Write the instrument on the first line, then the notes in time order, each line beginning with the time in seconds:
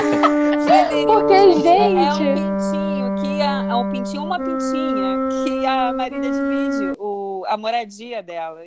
bassoon
0.00 D4
0.88 D3
1.77 G3
4.36 C4
6.09 C#4